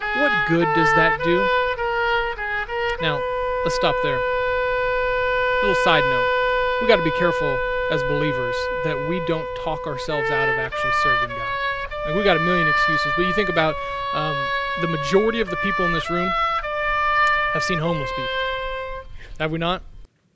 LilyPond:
\new Staff \with { instrumentName = "oboe" } { \time 4/4 \tempo 4 = 101 gis'4 a'4 b'4 ais'4 | gis'8 ais'8 b'2.~ | b'1~ | b'1~ |
b'4 a'4 d''4 cis''4 | d''2. cis''4~ | cis''2 d''4 e''4 | d''2 c''2 | }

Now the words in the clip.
What good does that do? Now, let's stop there. Little side note. We got to be careful as believers that we don't talk ourselves out of actually serving God. Like we got a million excuses, but you think about um, the majority of the people in this room have seen homeless people. Have we not?